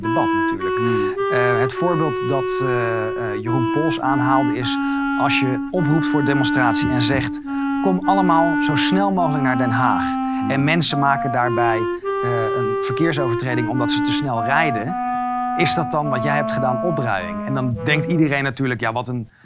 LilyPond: \new Staff \with { instrumentName = "clarinet" } { \time 4/4 \tempo 4 = 105 e'4 fis'4 g'4 fis'4~ | fis'2 e'4 d'4 | cis'2 d'2~ | d'4 cis'4 d'2 |
c'2. ais4 | f'4 g'2 f'8 dis'8 | d'4 ais4 b2 | a2 gis4 e4 | }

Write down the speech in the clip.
debat natuurlijk. Hmm. het voorbeeld dat Jeroen Pols aanhaalde is als je oproept voor demonstratie en zegt kom allemaal zo snel mogelijk naar Den Haag. Hmm. En mensen maken daarbij uh, een verkeersovertreding omdat ze te snel rijden. Is dat dan wat jij hebt gedaan opruiing? En dan denkt iedereen natuurlijk, ja, wat een